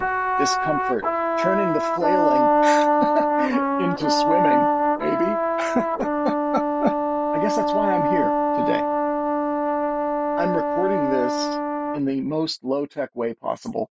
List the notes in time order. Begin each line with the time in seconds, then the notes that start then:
0.00 F#4
1.03 E4
2.00 D4
3.50 C#4
4.00 D4
4.99 E4
6.01 D4